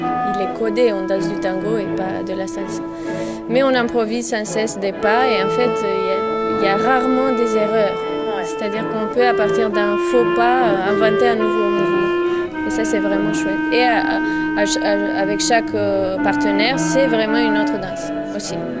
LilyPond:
\new Staff \with { instrumentName = "clarinet" } { \time 4/4 \tempo 4 = 108 b4 e'2.~ | e'1~ | e'4 a'2.~ | a'1~ |
a'8 g'4 f'2 g'8~ | g'8 f'2 dis'4.~ | dis'1~ | dis'4 d'4 dis'4 d'4 | }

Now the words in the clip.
il est codé, on danse du tango et pas de la salsa. Mais on improvise sans cesse des pas et en fait, il y a, il y a rarement des erreurs. C'est-à-dire qu'on peut, à partir d'un faux pas, euh, inventer un nouveau mouvement. Et ça, c'est vraiment chouette. Et à- à- à- à- avec chaque euh, partenaire, c'est vraiment une autre danse aussi.